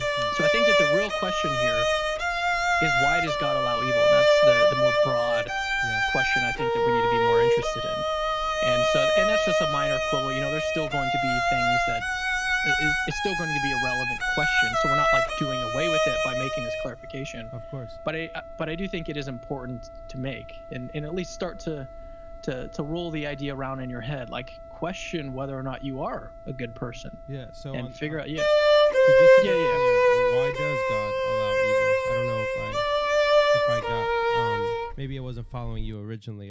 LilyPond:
\new Staff \with { instrumentName = "violin" } { \time 4/4 \tempo 4 = 55 d''4 dis''4 f''4 d''4~ | d''4 g''4 ais'4 dis''4~ | dis''2 f''4 fis''4 | gis''4 fis''8 e''8 dis''4. e''8~ |
e''1~ | e''1~ | e''2 d''8 c''8 b'4 | c''2 d''4 ais'4 | }